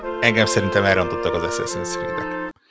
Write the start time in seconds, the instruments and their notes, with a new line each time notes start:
0.00 bassoon A3, clarinet F4, flute C5, oboe C5
0.85 bassoon A#3, flute D5
1.27 oboe A#4
1.66 bassoon F3, oboe A4, flute C5
2.10 clarinet D#4